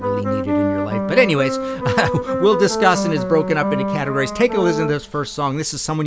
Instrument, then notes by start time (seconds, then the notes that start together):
bassoon
0.00 B3
0.23 C4
0.45 D4
0.89 G3
1.35 C4
1.78 B3
2.25 C4
2.49 B3
2.67 A3
2.93 G3
3.14 F#3
3.59 G3
4.02 G#3
4.47 A3